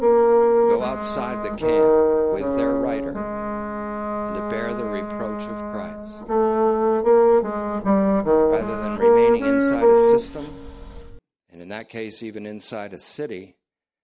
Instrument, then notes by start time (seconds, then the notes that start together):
bassoon
0.00 A#3
0.79 G#3
1.60 D#3
2.38 C#3
3.13 G#3
6.27 A3
7.03 A#3
7.41 G#3
7.84 G3
8.23 D#3
8.60 G#3
8.99 A#3
9.38 C#4
9.80 A#3